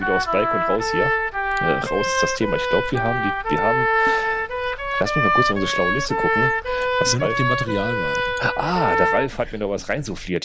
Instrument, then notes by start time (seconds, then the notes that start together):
oboe
0.00 F#4
0.25 E4
0.78 A4
1.32 G4
1.85 C5
2.40 B4
2.93 G4
3.44 A4
4.49 B4
4.77 C#5
5.04 D5
5.54 C#5
6.08 A4
6.64 B4
7.19 C#5
7.67 B4
8.75 A4